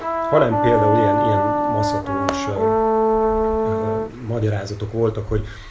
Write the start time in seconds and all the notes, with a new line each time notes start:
0.00 E4
0.49 D4
2.03 C#4
2.57 A3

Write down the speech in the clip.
hanem például ilyen, ilyen maszatolós magyarázatok voltak, hogy